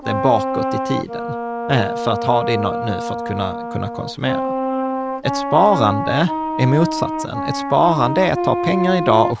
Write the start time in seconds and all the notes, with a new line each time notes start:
0.00 C4
1.04 A#3
4.21 C4
5.21 C#4
6.24 D#4
7.27 C#4
7.77 D#4
8.29 F4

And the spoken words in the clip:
det bakåt i tiden eh, för att ha det nu för att kunna, kunna konsumera. Ett sparande är motsatsen. Ett sparande är att ta pengar idag och